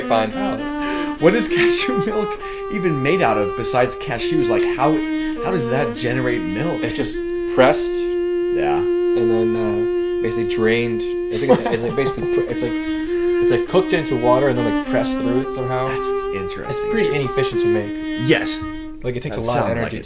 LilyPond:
\new Staff \with { instrumentName = "viola" } { \time 4/4 \tempo 4 = 101 b8 c'8 d'4 dis'8 f'8 g'8 gis'8 | g'2. f'4 | dis'4 ais4 dis'2 | f'1~ |
f'1 | g'8 f'8 dis'4 f'4 dis'4~ | dis'8 d'8 c'4 g'2 | gis'4 g'8 f'8 dis'2 | }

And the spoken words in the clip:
fine palate. What is cashew milk even made out of besides cashews? Like how how does that generate milk? It's just pressed Yeah. and then uh, basically drained. I think it's like basically it's like it's like cooked into water and then like pressed through it somehow. That's interesting. It's pretty dude. inefficient to make. Yes. Like it takes That a lot of energy like